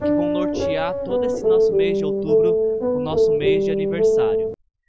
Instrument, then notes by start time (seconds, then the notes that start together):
tuba
0.00 D4
0.58 C#4
1.09 B3
1.43 A3
1.71 G3
2.27 A3
2.80 B3
3.12 A3
3.42 G3
3.96 A3